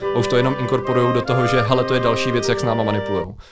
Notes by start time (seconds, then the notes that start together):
0.00 G3 G4 B4 D5
0.83 C4 C5 D#5
1.24 B3 G#4 D5 F5
1.67 C4 G4 C5 D#5
2.42 G3 A#4
2.52 D5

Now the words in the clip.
a už to jenom inkorporují do toho, že hele, to je další věc, jak s náma manipulují.